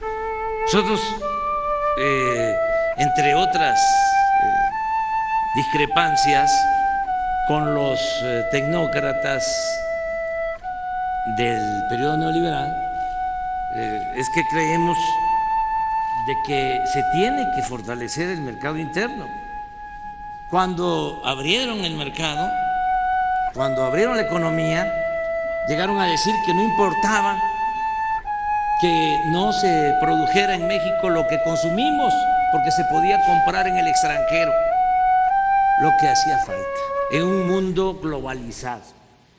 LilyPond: \new Staff \with { instrumentName = "flute" } { \time 4/4 \tempo 4 = 51 a'4 d''4 e''8 fis''8 g''4 | a''4 g''4 fis''8 e''4.~ | e''4 fis''2. | a''2 fis''4 gis''4~ |
gis''2. fis''4 | e''2 a''2 | gis''4 fis''4 e''4 fis''4 | g''8 fis''8 e''8 fis''8 g''4 cis''4 | }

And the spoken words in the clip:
Nosotros, eh, entre otras eh, discrepancias con los tecnócratas del periodo neoliberal, es que creemos de que se tiene que fortalecer el mercado interno. Cuando abrieron el mercado, cuando abrieron la economía, llegaron a decir que no importaba que no se produjera en México lo que consumimos, porque se podía comprar en el extranjero lo que hacía falta, en un mundo globalizado.